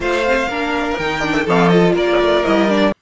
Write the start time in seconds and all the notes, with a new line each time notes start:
0.00 A3 F4 C5 F5
0.24 C4
0.48 A#3 D4 A#4
0.98 D#3 D#4 G5
1.22 D4
1.44 F3 C4 A4 F5
1.69 F4 D#5
1.94 A#3 A#4 D5
2.20 A3
2.45 G3 E4 D#5
2.68 D4 D5